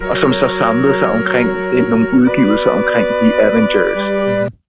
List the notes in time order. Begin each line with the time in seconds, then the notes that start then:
0.00 F#3 F#4 A#4 C#5
2.24 B3 B4 D5
3.92 G3 G4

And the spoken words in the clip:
og som så samlede sig omkring en, nogle udgivelser omkring The Avengers. Mm-hmm.